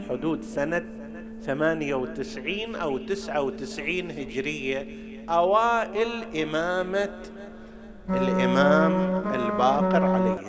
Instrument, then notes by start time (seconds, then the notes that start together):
bassoon
0.00 A3
8.07 F#3
9.23 G#3
9.78 F#3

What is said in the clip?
حدود سنة ثمانية وتسعين أو تسعة وتسعين هجرية أوائل إمامة الإمام الباقر عليه